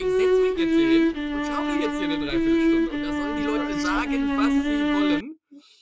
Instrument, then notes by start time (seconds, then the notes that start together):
viola
0.00 F#4
0.56 E4
1.14 D4
2.32 E4
2.91 D4
4.05 C#4
4.63 D4